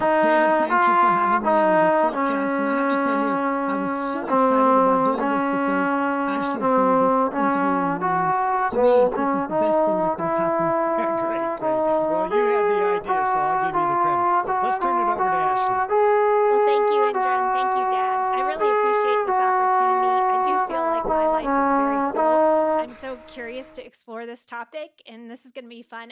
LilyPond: \new Staff \with { instrumentName = "trombone" } { \time 4/4 \tempo 4 = 84 dis'4 f'4 dis'4 cis'4~ | cis'2 c'4~ c'16 cis'8.~ | cis'4~ cis'16 c'4 cis'4 fis'8.~ | fis'16 b8 cis'8 dis'4 e'4.~ e'16~ |
e'16 dis'4 gis'4 fis'4 f'8.~ | f'16 fis'8 f'8 fis'4 gis'4.~ gis'16 | fis'2 gis'4 fis'4~ | fis'4 e'8 dis'8 cis'4 dis'4 | }